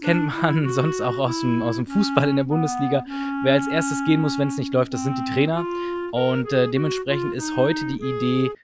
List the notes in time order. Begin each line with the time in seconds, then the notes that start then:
0.00 D4
0.31 E4
0.61 F#4
1.23 E4
1.85 C#4
2.46 B3
3.05 C#4
4.88 C4
5.53 F4
6.13 A#4
6.44 G#4
6.73 F#4
7.07 F4
7.35 D#4
7.98 G#4